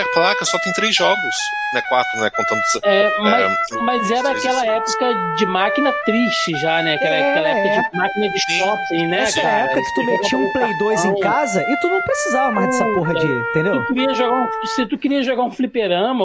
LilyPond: \new Staff \with { instrumentName = "trumpet" } { \time 4/4 \tempo 4 = 129 b'4 e''4 fis''4 gis''4 | fis''4 e''4 dis''4 e''4 | cis''4 b'4 a'2 | d''4 e''4 fis''4 g''4 |
a''4 g''2. | a''4 ais''4 a''2 | f''2 d''4 c''4 | ais'2 a'2 | }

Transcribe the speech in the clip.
a placa só tem três jogos, né? Quatro, né? Contando. É, mas, é, mas era aquela época de máquina triste já, né? Aquela, É, aquela época é. de máquina de Sim. shopping, né, Essa é cara? a época que tu metia um Play 2 em casa e tu não precisava mais dessa porra de. Entendeu? Tu queria jogar um, se tu queria jogar um fliperama,